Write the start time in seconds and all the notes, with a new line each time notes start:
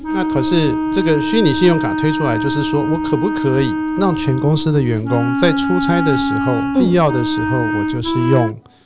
0.00 D#4
5.00 C#4
7.04 D#4
8.00 E4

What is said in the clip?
那可是这个虚拟信用卡推出来，就是说我可不可以让全公司的员工在出差的时候，必要的时候，我就是用，